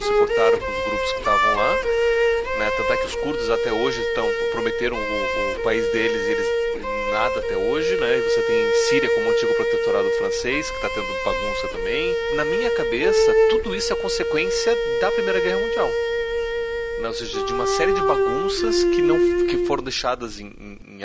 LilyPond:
\new Staff \with { instrumentName = "viola" } { \time 4/4 \tempo 4 = 97 gis'8 ais'8 c''4 d''8 c''8 ais'4 | c''4 ais'2. | c''4 ais'2 c''4 | ais'1~ |
ais'4 c''2 ais'4~ | ais'4 a'4 ais'2~ | ais'1 | g'2 f'2 | }